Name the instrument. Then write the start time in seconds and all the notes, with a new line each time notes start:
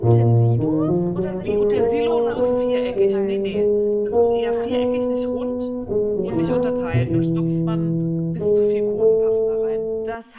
tuba
0.02 A#2
0.58 D#3
0.87 F3
1.16 F#3
1.46 G#3
1.76 A#3
2.35 B3
2.94 G3
3.52 G#3
4.11 A#3
4.69 B3
5.89 G#3
6.16 F#3
6.32 E3
6.47 B3
6.93 B2
7.07 E3
8.39 G#3
8.97 A3